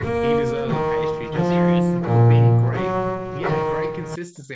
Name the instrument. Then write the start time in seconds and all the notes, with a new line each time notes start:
double bass
0.04 A#3
0.71 D#3
1.36 F3
2.05 A#2
2.76 F#3
3.48 D#3